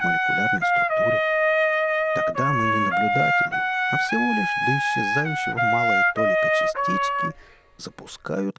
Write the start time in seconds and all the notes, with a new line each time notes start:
0.00 F#5
0.60 F5
0.89 D#5
2.34 C#5
2.91 F5
3.51 F#5
4.09 G#5
5.25 F#5
5.57 F5
6.16 D#5
6.75 C#5